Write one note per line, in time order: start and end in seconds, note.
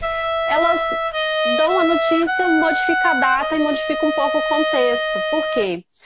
0.01 1.12 E5
1.12 1.68 D#5
1.68 2.24 E5
2.25 3.39 F#5
3.39 5.65 D#5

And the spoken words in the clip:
Elas dão a notícia, modifica a data e modifica um pouco o contexto. Por quê?